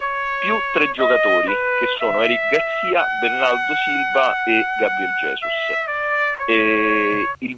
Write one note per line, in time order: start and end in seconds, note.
0.00 0.97 C#5
0.97 1.47 D#5
1.47 1.96 B4
1.99 2.96 E5
2.96 5.41 F#5
5.41 5.87 E5
5.87 6.36 D5
6.38 7.35 C#5